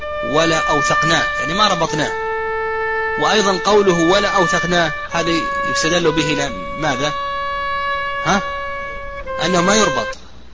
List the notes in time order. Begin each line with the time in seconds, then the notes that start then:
0.00 D5
1.86 A4
3.69 D5
5.09 C#5
6.02 B4
6.46 C#5
9.25 C5